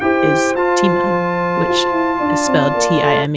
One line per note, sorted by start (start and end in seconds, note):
0.00 0.55 E4
0.00 0.55 G4
0.00 2.18 C5
0.00 0.55 G5
0.55 1.08 F4
0.55 3.25 F4
0.55 3.25 A5
1.08 1.62 F3
1.68 1.91 F4
1.91 2.18 E4
2.18 2.46 D4
2.18 3.25 D5
2.46 2.73 C4
2.74 3.01 A#3
3.01 3.25 A3